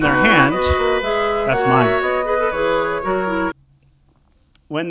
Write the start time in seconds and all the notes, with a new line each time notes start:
0.00 B2 D#4 F#4 B4
0.25 E4 C#5
0.48 B3 F#4 B4 D#5
0.78 A#3
1.01 G#3 G#4 E5
1.49 A#3 F#4 C#5 F#5
1.76 E5
2.01 B3 D#5
2.24 G#4 B4
2.38 A4
2.51 E3 G#4 C#5
3.02 F#3 F#4 A#4
3.26 E4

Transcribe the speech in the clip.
their hand, that's mine. When